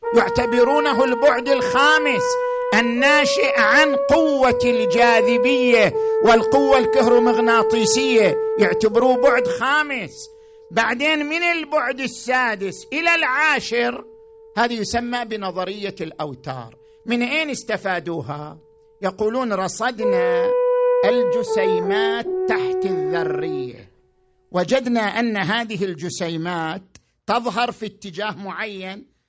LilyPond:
\new Staff \with { instrumentName = "horn" } { \time 4/4 \tempo 4 = 81 ais'2 b'2 | cis''2 b'2 | a'1 | b'4 a'2.~ |
a'1~ | a'1~ | a'2. b'4~ | b'4 a'8 g'8 fis'2 | }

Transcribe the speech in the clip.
يعتبرونه البعد الخامس. الناشئ عن قوة الجاذبية والقوة الكهرومغناطيسية. يعتبروه بعد خامس. بعدين من البعد السادس إلى العاشر هذه يسمى بنظرية الأوتار. من أين استفادوها؟ يقولون رصدنا الجسيمات تحت الذرية. وجدنا أن هذه الجسيمات تظهر في اتجاه معين